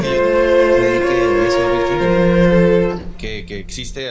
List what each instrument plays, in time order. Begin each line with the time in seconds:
0.00 cello A3, viola F4, violin C5
1.01 cello A#3, violin C#5
1.49 violin A#4
1.98 cello F3, violin C5
2.50 violin A4